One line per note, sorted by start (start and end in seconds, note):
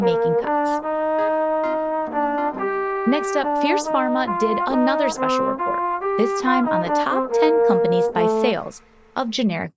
0.00 0.43 A#3
0.43 0.82 D4
0.82 2.11 D#4
2.11 2.54 D4
2.59 3.42 G4
3.42 3.84 D4
3.84 4.26 D#4
4.26 4.69 F4
4.72 5.14 D#4
5.15 5.58 C4
5.58 6.01 F4
6.01 6.43 G4
6.44 6.64 F4
6.64 6.86 D#4
6.86 7.08 D4
7.09 7.29 C4
7.29 8.13 A#3
8.13 8.55 A3